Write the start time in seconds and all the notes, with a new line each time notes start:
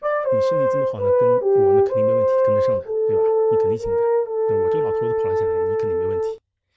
0.02 D5
0.24 C5
0.98 B4
1.41 G4
1.88 C5
2.85 A4
3.79 A#4
4.25 A4